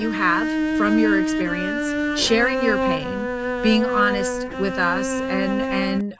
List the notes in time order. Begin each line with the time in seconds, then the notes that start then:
0.00 D#4
1.45 D4
2.27 C4
3.00 B3
4.51 C4